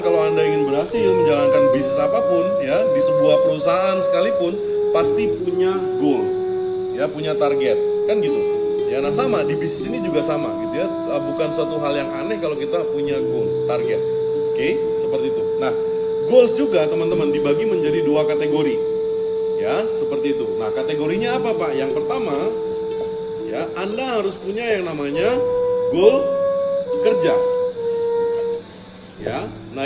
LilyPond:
\new Staff \with { instrumentName = "horn" } { \time 4/4 \tempo 4 = 67 gis'4 ais'8 c''8 cis''4 c''4 | cis''4 gis'4 fis'2 | gis'2. e'4~ | e'2 a'2~ |
a'1~ | a'1~ | a'1 | b'4 cis''4 b'4 ais'4 | }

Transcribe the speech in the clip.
kalau Anda ingin berhasil menjalankan bisnis apa pun ya, di sebuah perusahaan sekalipun pasti punya goals. Ya, punya target. Kan gitu. Ya, nah sama di bisnis ini juga sama gitu ya. Bukan suatu hal yang aneh kalau kita punya goals, target. Oke, seperti itu. Nah, Goals juga teman-teman dibagi menjadi dua kategori. Ya, seperti itu. Nah, kategorinya apa, Pak? Yang pertama, ya, Anda harus punya yang namanya goal kerja. Ya. Nah,